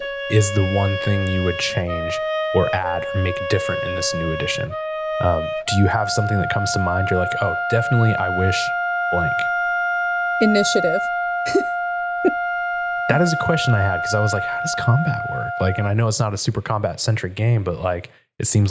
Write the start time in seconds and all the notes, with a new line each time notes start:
0.00 C#5
1.86 D#5
2.83 C#5
4.69 D#5
5.65 F5